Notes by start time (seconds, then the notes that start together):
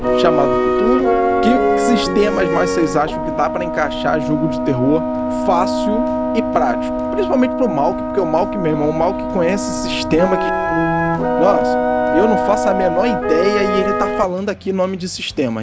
0.00 B3 D#4 F#4 D#5
1.02 A#3 C#4 F5
1.53 G#3 B4
2.04 F#3 A#4 F#5
3.06 B3 D#4 B4
10.15 F#3 E4 G#5
10.67 E3
11.16 B3 D#4 F#5
13.21 G#4 D#5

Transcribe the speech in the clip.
Chamado do Cthulhu. Que sistemas mais vocês acham que dá para encaixar jogo de terror fácil e prático? Principalmente pro Malk, porque o Malk mesmo é um Malk que conhece sistema que... Nossa, eu não faço a menor ideia e ele tá falando aqui nome de sistema.